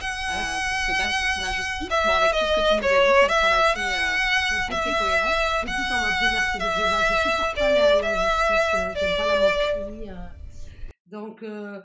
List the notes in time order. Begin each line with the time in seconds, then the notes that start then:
0.00 F#5
1.90 E5
2.32 D#5
2.82 C#5
3.28 E5
3.75 F#5
4.70 E5
5.66 F#5
6.59 E5
7.56 D5
8.02 E5
8.94 D5